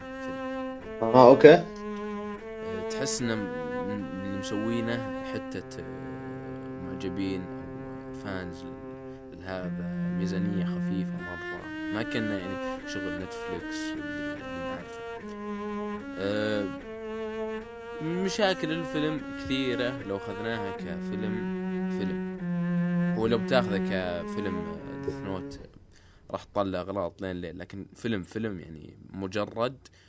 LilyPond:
\new Staff \with { instrumentName = "cello" } { \time 4/4 \tempo 4 = 75 c'4 a4 gis4 a4 | b4 c'2 c4~ | c1 | f2 f'8 dis'8 d'8 c'8 |
d'8 ais8 dis'8 d'8 c'8 ais8 gis4 | cis'4 a4 ais4 c'4 | cis'4 ais4 fis2 | f4 fis4 gis4 cis4 | }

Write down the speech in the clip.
الفيلم. آه أوكي. آه، تحس ان م- اللي مسوينه حتة آه، معجبين أو fans لهذا ميزانية خفيفة مرة. ما كنا يعني شغل Netflix واللي اللي نعرفه. مشاكل الفيلم كثيرة. لو أخذناها كفيلم فيلم. هو لو بتاخذه كفيلم Death Note راح تطلع أغلاط لين لين لكن فيلم فيلم يعني مجرد.